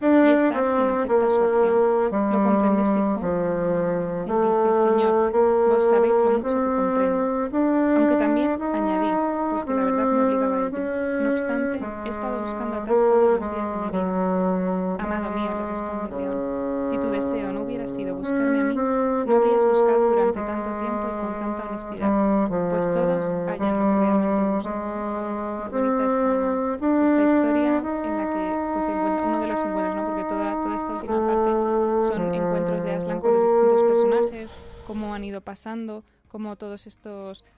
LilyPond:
\new Staff \with { instrumentName = "bassoon" } { \time 4/4 \tempo 4 = 56 d'8 c'8 ais4 g4 f4 | a4 ais4 c'4 d'4 | dis'4 c'4 cis'4 gis4 | ais8 gis8 fis4 gis4 cis4~ |
cis4 cis'8 c'8 ais4 gis4~ | gis8 g8 f4 g4 gis4 | c'4 d'4 dis'2~ | dis'4 a4 f4 ais4 | }